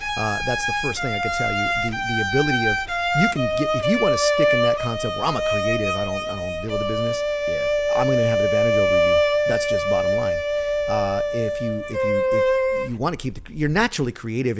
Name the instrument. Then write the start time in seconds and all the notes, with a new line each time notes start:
violin
0.00 G#5
0.95 F5
1.92 G5
2.87 F5
3.35 D#5
3.82 D5
4.77 D#5
6.69 D5
11.93 C5